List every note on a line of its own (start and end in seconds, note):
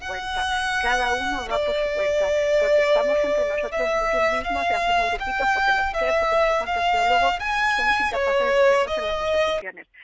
0.00 1.48 F#5
1.50 3.71 D5
3.71 4.44 E5
4.44 5.18 F5
5.19 5.93 G5
5.93 6.66 E5
6.66 7.39 F5
7.39 8.13 G#5
8.13 8.87 C#5
8.87 9.61 D#5